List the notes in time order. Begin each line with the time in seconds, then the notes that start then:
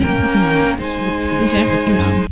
0.00 A#3 C#4 A#4 G5
0.77 G#3 D#4 C5 G#5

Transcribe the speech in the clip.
Einfach auch der Name ist wirklich das ist echt, ja.